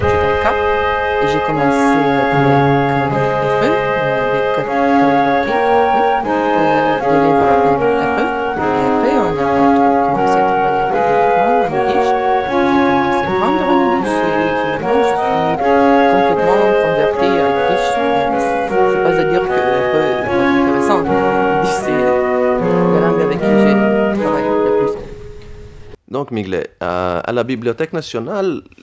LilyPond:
<<
  \new Staff \with { instrumentName = "flute" } { \time 4/4 \tempo 4 = 77 dis''2 f''2 | dis''2 f''4 g''4 | gis''4 f''4 fis''2 | f''4 fis''4 f''4 fis''4 |
gis''4 ais''4 gis''4 fis''4 | f''4 dis''4 f''2 | fis''4 gis''2 fis''4 | dis''4 cis''4 dis''4 b'4 | }
  \new Staff \with { instrumentName = "clarinet" } { \time 4/4 c''2 cis''2 | c''2 cis''2 | c''4 gis'4 ais'4 gis'4~ | gis'4 ais'4 b'4 cis''4~ |
cis''2 c''4 cis''8 dis''8 | cis''4 c''4 cis''4. b'8 | ais'4 dis''4 cis''8 gis'8 ais'4 | fis'4 gis'4 ais'4 gis'4 | }
  \new Staff \with { instrumentName = "saxophone" } { \time 4/4 gis'1~ | gis'2. ais'4 | dis'4 cis'2 dis'4 | cis'2 gis'4 fis'4 |
f'4 fis'8 f'8 dis'4 ais'4 | gis'2. cis'4 | fis'2 f'4 cis'4 | b2 ais4 dis'4 | }
  \new Staff \with { instrumentName = "double bass" } { \time 4/4 gis2 cis'4 cis4 | gis2 cis'4 ais4 | gis4 cis'8 c'8 ais4 c'4 | cis'4 fis4 gis4 ais4 |
cis'4 fis4 gis4 ais8 c'8 | cis'4 gis4 cis'8 b8 ais8 gis8 | fis4 b4 cis'4 fis4 | b4 f4 g4 gis4 | }
>>